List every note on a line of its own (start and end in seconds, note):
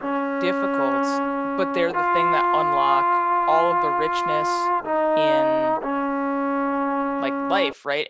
0.01 1.93 C#4
1.93 4.83 F4
4.84 5.81 D#4
5.82 7.73 C#4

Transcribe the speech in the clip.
difficult, but they're the thing that unlock all of the richness in like life, right?